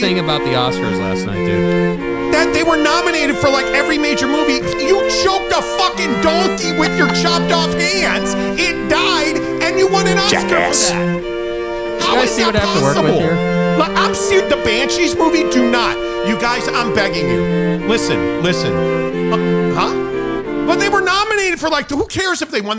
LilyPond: <<
  \new Staff \with { instrumentName = "violin" } { \time 4/4 \tempo 4 = 91 ais'2 c''4 ais'4 | d''8 dis''8 f''4 d''4 c''4 | d''4 e''4 f''4 d''4~ | d''4 c''2.~ |
c''4 d''2 dis''4 | f''4 d''2 dis''4 | d''4 c''2 ais'4 | c''4 a'4 g'4 f'4 | }
  \new Staff \with { instrumentName = "violin" } { \time 4/4 f'4 ais'4 a'4 f'4 | ais'4 c''4 ais'4 c''4 | ais'2 a'2 | g'2. a'8 ais'8 |
c''4 ais'2. | c''4 ais'2 c''4 | ais'2 a'4 f'4 | g'4 f'4. e'8 d'4 | }
  \new Staff \with { instrumentName = "viola" } { \time 4/4 cis'2 f'4 cis'4 | f'1~ | f'4 g'4 c'2 | b4 e'2 f'4~ |
f'2. g'4 | a'4 g'4 f'2~ | f'4 g'4 f'8 dis'8 d'4 | c'2~ c'8 ais8 a4 | }
  \new Staff \with { instrumentName = "cello" } { \time 4/4 ais4 fis4 f4 ais,4 | ais4 a4 ais4 a4 | ais4 g4 f2 | g4 c2 f8 g8 |
a8 f8 ais4 a4 g4 | f4 g8 a8 ais4 a4 | ais4 dis4 f4 ais,4 | e4 f4 c4 d4 | }
>>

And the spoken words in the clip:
thing about the Oscars last night, dude. That they were nominated for like every major movie. You choked a fucking donkey with your chopped off hands. It died, and you won an Oscar Jackass. for that. you guys is see that what I have to work with possible? here? Like, I'm serious. The Banshees movie. Do not, you guys. I'm begging you. Listen, listen. Uh, huh? But they were nominated for like. Who cares if they won?